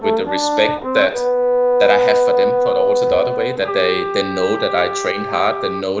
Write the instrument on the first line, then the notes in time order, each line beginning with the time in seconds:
trombone
0.00 A3
0.25 D4
0.81 C4
1.10 B3
3.64 G4